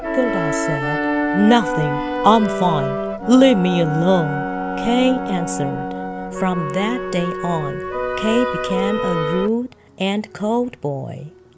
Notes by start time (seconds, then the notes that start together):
0.00 C#4 E4 A4 E5
0.80 D4 F#5
1.58 B3 B4
2.35 G3 G4 E5
3.17 F#3 C#4 A#4 F#5
6.32 F#4 C#5
7.90 B3 B4 D#5
8.69 A4 B4 D#5